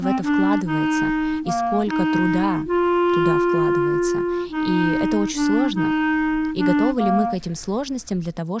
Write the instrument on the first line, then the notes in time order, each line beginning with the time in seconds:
clarinet
0.00 C4
0.22 D4
0.64 D#4
1.43 A#3
1.86 D#4
2.65 F4
4.49 D#4
5.33 D4
5.73 D#4
6.55 D4
6.95 A#3